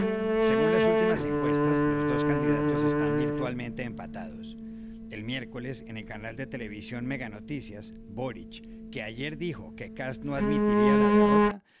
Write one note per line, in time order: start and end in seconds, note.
0.00 1.15 A3
1.17 3.46 D3
3.46 10.38 A3
10.38 11.51 G#3